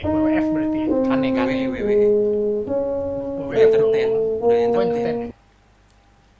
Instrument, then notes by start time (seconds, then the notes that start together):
tuba
0.03 D#4
0.89 C4
1.78 G#3
2.66 C#4
3.53 A3
4.40 A#3